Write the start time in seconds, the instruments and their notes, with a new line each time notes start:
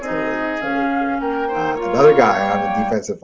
0.00 bassoon C4, clarinet D#4, oboe G#4, flute D#5
0.61 bassoon C#4, clarinet C#4, flute F5
1.20 bassoon A#3, oboe A#4, flute G5
1.48 clarinet D#4, oboe C5
1.75 clarinet F4, oboe C#5, flute F5
2.36 bassoon G3, clarinet A#3, flute G5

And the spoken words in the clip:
totally, totally agree. Uh, another guy on the defensive